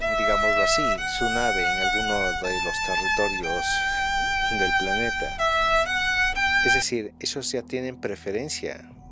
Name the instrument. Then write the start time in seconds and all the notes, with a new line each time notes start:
violin
0.00 E5
0.97 F#5
2.43 A5
3.43 G5
5.38 E5
5.86 F#5
6.35 G5